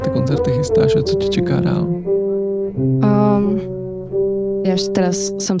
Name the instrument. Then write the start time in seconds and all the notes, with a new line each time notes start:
tuba
0.00 C4
0.34 B3
0.68 A3
1.04 G3
1.35 F3
2.05 G3
2.76 C3
3.42 F#3
4.11 G3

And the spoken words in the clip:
ty koncerty chystáš a co tě čeká dál? Um, já ještě teraz jsem